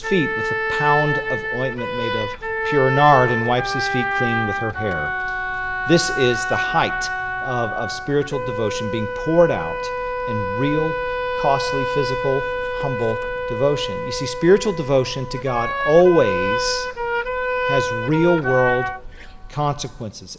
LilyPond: \new Staff \with { instrumentName = "oboe" } { \time 4/4 \tempo 4 = 101 a'2. b'4 | a'2 g'2 | fis'1~ | fis'2 b'2~ |
b'1~ | b'1~ | b'2 cis''4 b'4~ | b'8 ais'8 b'4. ais'8 fis'4 | }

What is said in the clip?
feet with a pound of ointment made of pure nard and wipes his feet clean with her hair. This is the height of, of spiritual devotion being poured out in real, costly, physical, humble devotion. You see, spiritual devotion to God always has real world consequences.